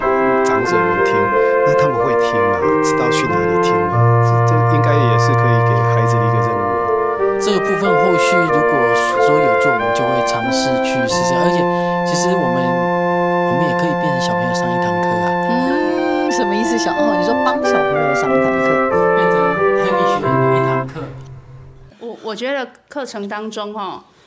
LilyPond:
<<
  \new Staff \with { instrumentName = "trumpet" } { \time 4/4 \tempo 4 = 92 c''2. d''4 | c''2 d''2~ | d''2.~ d''8 dis''8 | f''4 d''4 f''4 g''4~ |
g''4 a''2.~ | a''1~ | a''8 g''8 a''2 g''8 f''8 | e''4 d''2 c''4 | }
  \new Staff \with { instrumentName = "horn" } { \time 4/4 g'4 a'8 ais'8 c''4 ais'4~ | ais'4 a'4 ais'2~ | ais'1 | c''4 ais'4 c''4 d''4 |
c''1~ | c''1~ | c''2 d''2 | c''2 b'4 g'4 | }
  \new Staff \with { instrumentName = "trombone" } { \time 4/4 e'4 f'2. | g'4 f'2.~ | f'2. g'4 | f'1 |
e'4 f'2.~ | f'1~ | f'2. g'4~ | g'4 a'4 g'8 f'8 e'4 | }
  \new Staff \with { instrumentName = "tuba" } { \time 4/4 c'4 f8 g8 a4 ais4 | dis4 f4 ais,2~ | ais,2 ais8 a8 g4 | a4 ais4 a4 ais4 |
c'4 f2.~ | f1 | f'4. e'8 d'8 c'8 b4 | c'4 f4 g4 c4 | }
>>